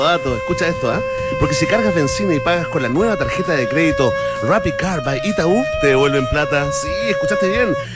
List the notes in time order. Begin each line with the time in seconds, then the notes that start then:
0.00 C5
2.95 C#5
4.91 D#5
6.40 C#5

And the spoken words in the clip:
dato. Escucha esto, ¿ah? Porque si cargas benzina y pagas con la nueva tarjeta de crédito Rapid Car by Itaú, te devuelven plata. Sí, escuchaste bien.